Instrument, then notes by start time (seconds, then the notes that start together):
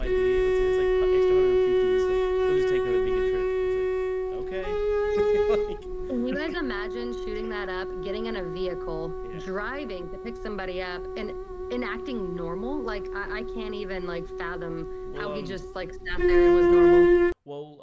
viola
0.04 F#4
4.63 G#4
5.77 F#4
16.18 F4